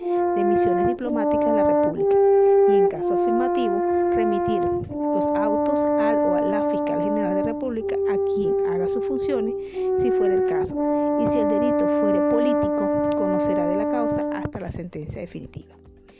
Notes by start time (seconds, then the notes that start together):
0.00 F4
1.03 D4
1.95 G4
2.93 F4
4.89 D4
7.79 G4
9.72 F#4
10.68 D4